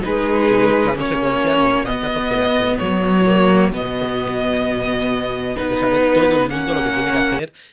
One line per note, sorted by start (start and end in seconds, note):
0.00 0.93 G#3
0.00 0.92 D#4
0.00 0.98 G#4
0.00 0.96 B4
0.93 1.85 A#3
0.93 1.86 C#4
0.93 7.39 F#4
0.93 1.85 C#5
1.85 2.77 B3
1.85 3.25 B3
1.85 2.77 D#5
2.77 3.71 F#3
2.77 3.70 C#5
3.25 3.72 A#3
3.71 5.56 B2
3.71 5.56 B3
3.71 5.56 D#5
5.56 6.50 B3
5.56 6.48 D#4
5.56 6.48 B4
6.49 7.39 A#3
6.49 7.39 C#4
6.49 7.39 F#5